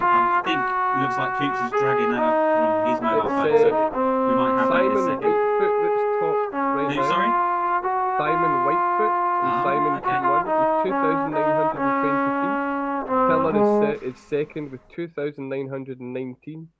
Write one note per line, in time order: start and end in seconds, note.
0.00 0.44 F4
0.44 1.72 F#4
1.72 2.15 G#4
2.16 3.01 D#4
3.01 3.23 E4
3.27 3.48 C#4
3.48 3.70 A#3
3.70 3.91 D#4
3.93 5.21 C4
5.21 6.51 G#4
6.51 6.95 C#4
6.96 7.83 F4
7.83 8.26 F#4
8.26 10.00 F4
10.04 10.23 F#4
10.23 10.45 F4
10.45 10.87 D#4
10.87 11.31 C#4
11.31 11.75 D#4
11.75 13.06 C#4
13.06 13.49 C4
13.51 13.94 G#3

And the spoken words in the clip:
I think it looks like Coops is dragging that up from his mobile It's phone. So uh, we might have that in a Simon. Whitefoot that's top right Who, now. sorry? Simon Whitefoot and Oh, Simon okay. Team One. He's two thousand nine hundred and twenty-three. Ah. Tiller is set is second with two thousand nine hundred and nineteen.